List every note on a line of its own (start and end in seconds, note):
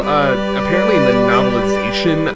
0.00 2.34 G3
0.00 2.34 G4
0.00 2.34 B4
0.00 2.34 D5